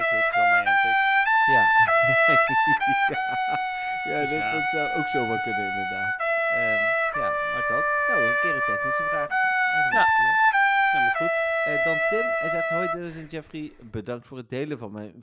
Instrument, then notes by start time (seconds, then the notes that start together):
trumpet
0.00 E5
0.32 F5
0.65 G5
1.25 A5
1.87 E5
2.47 A5
2.80 G5
3.13 F#5
6.19 E5
7.13 D5
9.30 F#5
9.91 A5
10.53 G5
11.15 E5